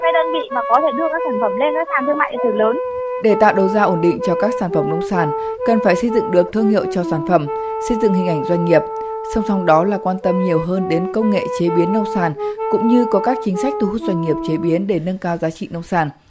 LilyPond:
\new Staff \with { instrumentName = "saxophone" } { \time 4/4 \tempo 4 = 129 b'4 cis''4. b'4. | cis''4 b'2 a'4~ | a'4 b'4 g'4 a'4 | b'4 a'4 g'8 fis'8 e'4 |
a'1~ | a'2 b'4 fis'4 | b'4 a'4. gis'8 a'4~ | a'4 gis'4 e'2 | }